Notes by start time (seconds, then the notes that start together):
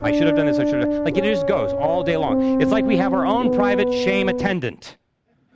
0.01 D4
1.12 C#4
2.26 C4
3.42 B3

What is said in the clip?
I should have done this. I should have. Done. Like it just goes all day long. It's like we have our own private shame attendant.